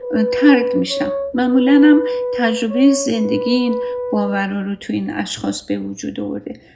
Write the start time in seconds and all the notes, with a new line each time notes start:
0.00 B4
0.87 C#5
1.33 B4
2.67 C#5
3.12 B4